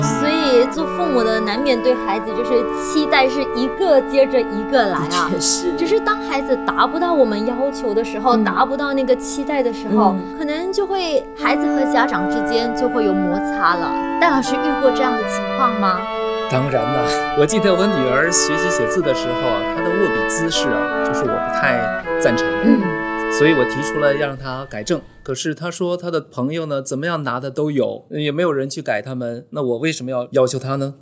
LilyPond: <<
  \new Staff \with { instrumentName = "flute" } { \time 4/4 \tempo 4 = 79 a'4 d''4 cis''4 d''4~ | d''4 e''2.~ | e''1~ | e''2. fis''4~ |
fis''4. g''8 a''4 g''8 fis''8 | e''2 fis''4 e''4 | d''4 e''4 cis''4 d''4 | e''4 b'4 cis''2 | }
  \new Staff \with { instrumentName = "oboe" } { \time 4/4 e'4 a'2.~ | a'1~ | a'1~ | a'1~ |
a'2. d''4~ | d''4 cis''4 d''4 cis''4 | a'4 b'4 a'4 fis'4 | e'8 fis'8 gis'4 a'2 | }
  \new Staff \with { instrumentName = "clarinet" } { \time 4/4 cis'4 fis'4 e'4 fis'4~ | fis'4 cis'2.~ | cis'1~ | cis'2. d'4~ |
d'2 e'4 d'4 | b'4 a'2~ a'8 g'8 | fis'4 e'2 d'8 cis'8 | b4 e'2. | }
  \new Staff \with { instrumentName = "bassoon" } { \time 4/4 a8 gis8 fis4 a4 d4~ | d4 a2.~ | a1~ | a2. d'4 |
d4 d'4 cis'4 b8 a8 | g4 a4 d4 a4 | d4 gis4 a4 b8 a8 | gis8 fis8 e4 a2 | }
>>